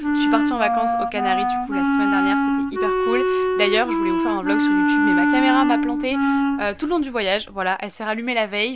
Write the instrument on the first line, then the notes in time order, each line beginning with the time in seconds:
clarinet
0.00 D4
0.55 A#3
1.12 B3
1.67 C#4
2.72 F#4
3.84 E4
4.42 D4
6.07 C#4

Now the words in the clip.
Je suis partie en vacances aux Canaries du coup la semaine dernière. C'était hyper cool. D'ailleurs, je voulais vous faire un vlog sur YouTube, mais ma caméra m'a planté euh, tout le long du voyage. Voilà, elle s'est rallumée la veille.